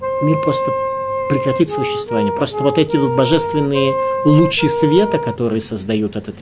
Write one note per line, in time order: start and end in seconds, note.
0.00 1.64 C5
1.64 2.05 G#4
2.05 2.47 A#4
2.49 2.87 G#4
2.87 3.69 A#4
3.72 4.55 C5
4.56 5.39 A#4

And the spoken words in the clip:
мир просто прекратит свое существование. Просто вот эти вот божественные лучи света, которые создают этот